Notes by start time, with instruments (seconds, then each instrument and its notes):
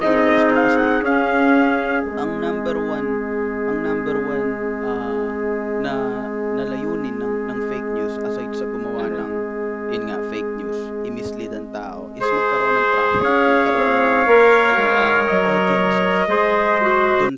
0.00 bassoon C4, clarinet D#4, trumpet G#4 D#5
0.55 trumpet F5
0.77 trumpet F#5
1.01 bassoon C#4, trumpet F5
1.07 clarinet C#4
2.04 bassoon G#3, clarinet C4, trumpet D#5
12.19 clarinet G#4, trumpet C5
13.20 bassoon C#4, trumpet C#5 F5
13.76 bassoon C4
14.25 bassoon A#3, clarinet A#4
14.76 bassoon G#3
15.27 bassoon F#3, trumpet D#5
16.27 bassoon G#3, clarinet G#4, trumpet C5
16.80 clarinet F#4